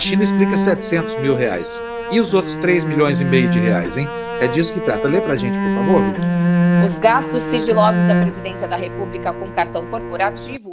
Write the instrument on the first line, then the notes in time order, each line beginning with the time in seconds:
cello
0.03 G3
0.76 A3
1.55 A#3
2.29 D#3
3.06 F3
3.87 A#3
4.59 A3
5.37 G3
6.17 F3
6.90 D#3
7.70 F3
8.30 A#2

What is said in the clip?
China explica 700 mil reais. E os outros 3 milhões e meio de reais, hein? É disso que trata. Lê para a gente, por favor, Lu. Os gastos sigilosos da presidência da República com cartão corporativo,